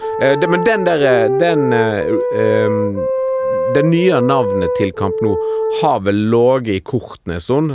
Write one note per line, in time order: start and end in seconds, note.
0.00 0.97 A4
0.99 1.44 G4
1.44 1.94 A4
1.97 2.94 B4
2.94 3.92 C5
3.93 4.92 B4
4.94 5.90 A4